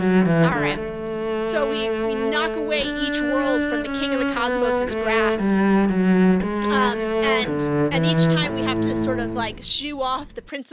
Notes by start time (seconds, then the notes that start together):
0.00 F#3
0.25 E3
0.52 D3
0.75 A3
2.83 D4
3.85 C#4
4.36 B3
4.89 A3
5.39 G3
5.89 F#3
6.42 G#3
6.92 A3
7.46 D3
7.91 E3
8.47 A2